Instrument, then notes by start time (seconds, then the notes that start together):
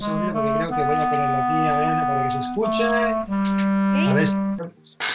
clarinet
0.00 G#3
0.33 A3
0.68 B3
2.60 A3
3.27 G3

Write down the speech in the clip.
segundito porque creo que voy a ponerlo aquí a ver para que se escuche. A ver si